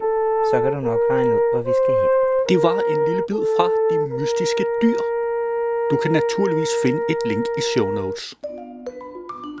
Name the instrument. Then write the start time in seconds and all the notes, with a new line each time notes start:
horn
0.00 A4
0.82 A#4
1.64 C5
2.45 A#4
3.31 A4
4.10 A#4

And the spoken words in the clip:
Så kan du nok regne ud, hvor vi skal hen. Det var en lille bid fra De Mystiske Dyr. Du kan naturligvis finde et link i show notes.